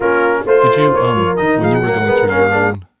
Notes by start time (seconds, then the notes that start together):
0.00 A#3 C#4 F4 A#4
0.45 A3 F4 C5
0.92 A#3 C#5
1.15 F3 A#4
1.36 D#3 D#4 D#5
1.59 F3 G#4 F5
1.74 F#5
1.82 F#3 A#3 A#4
2.05 G#3 B3
2.27 A#3 C#4 F5
2.50 D4 G#4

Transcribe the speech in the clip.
Did you um when you were going through your own